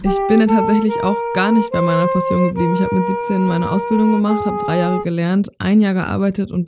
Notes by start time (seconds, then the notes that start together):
0.03 G4
0.45 A4
0.86 A#4
1.70 C5
2.54 A#4
4.22 G#4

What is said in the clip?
Ich bin ja tatsächlich auch gar nicht bei meiner Passion geblieben. Ich habe mit 17 meine Ausbildung gemacht, habe drei Jahre gelernt, ein Jahr gearbeitet und